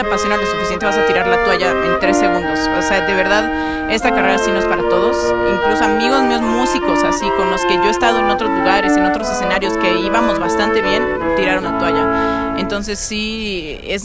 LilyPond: <<
  \new Staff \with { instrumentName = "flute" } { \time 4/4 \tempo 4 = 150 dis''2 g''4 f''4 | dis''4 f''4 g''2~ | g''2 f''4 dis''4 | d''2 g''2 |
a''4 ais''2 a''4 | g''4 a''8 g''8 fis''4 e''8 d''8 | cis''4 d''4 cis''4 b'4~ | b'4 a'2. | }
  \new Staff \with { instrumentName = "oboe" } { \time 4/4 c''2 dis''4 d''4 | c''4 ais'2.~ | ais'2 c''2 | ais'1 |
c''4 d''4 c''2 | d''4 a'2 b'4 | a'4 b'4 a'2 | gis'4 e'2. | }
  \new Staff \with { instrumentName = "clarinet" } { \time 4/4 gis'2 ais'4. gis'8 | g'4 f'4 dis'2~ | dis'2 c'4 f'4~ | f'2 dis'4 g'4 |
f'2 g'4 f'4~ | f'4 e'4 d'4 b4 | e'2. fis'4 | e'8 d'8 cis'2. | }
  \new Staff \with { instrumentName = "bassoon" } { \time 4/4 gis2 dis4 ais4 | c'4 d'4 dis'2~ | dis'2 a2 | ais4 ais,4 dis4 dis'4~ |
dis'4 d'4 e'4 f'4 | b4 cis'4 d'4 gis4 | a4 gis4 a4 d4 | e4 a,2. | }
>>